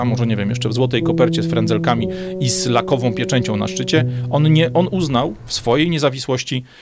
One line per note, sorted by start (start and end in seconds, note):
0.00 0.98 B2
0.98 1.96 E3
1.99 3.94 F#3
3.94 4.93 B2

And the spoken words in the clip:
a może nie wiem, jeszcze w złotej kopercie z frędzelkami i z lakową pieczęcią na szczycie, on, nie, on uznał w swojej niezawisłości,